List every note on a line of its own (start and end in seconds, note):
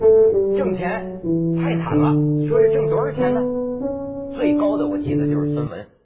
0.01 0.32 A3
0.32 0.63 G3
0.63 1.23 F#3
1.23 1.86 E3
1.90 2.51 D3
2.51 3.14 A3
3.17 3.80 B3
3.80 4.40 C#4
4.40 5.03 D4
5.06 5.67 D3